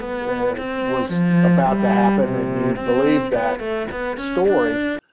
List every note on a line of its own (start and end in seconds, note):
0.00 0.56 B3
0.57 1.09 C4
1.09 1.65 F3
1.67 2.22 G3
2.22 2.76 C3
2.76 3.31 C4
3.34 3.59 B3
3.59 3.87 A3
3.91 4.16 B3
4.16 4.44 C#4
4.47 4.99 D4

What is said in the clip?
uh, was about to happen, and you believed that story,